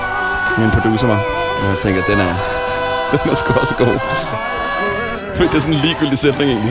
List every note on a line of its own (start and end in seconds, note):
0.00 0.93 F#4
0.95 1.86 B4
1.86 2.33 C#5
2.36 3.30 B4
3.30 3.77 A#4
3.77 3.97 B4
3.97 4.21 C5
4.24 5.18 C#5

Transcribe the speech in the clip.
min producer mig. Og jeg tænker, den er, den er sgu også god. Det er sådan en ligegyldig sætning egentlig.